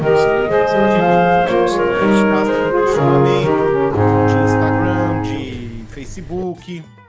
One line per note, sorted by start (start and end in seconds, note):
0.00 0.49 D#3
0.00 0.47 G4
0.00 0.49 A#4
0.00 1.00 D#5
0.47 0.72 G#3
0.47 1.45 G#4
0.47 1.72 C5
0.72 0.95 G3
0.95 1.45 F3
0.95 1.46 F5
1.45 1.69 A#3
1.45 1.95 F4
1.45 2.44 C#5
1.69 1.94 G#3
1.69 2.73 A#4
1.98 2.45 G3
1.98 2.70 D#4
2.45 2.94 G#3
2.45 2.94 C5
2.70 2.82 F4
2.70 3.43 G#4
2.82 2.95 F#4
2.94 3.43 C#3
2.94 3.43 F4
2.94 3.93 A#4
3.43 3.92 D#3
3.43 3.68 D#4
3.43 3.92 G4
3.70 3.94 C#4
3.94 5.41 G#2
3.94 5.41 C4
3.94 5.43 D#4
3.94 5.43 G#4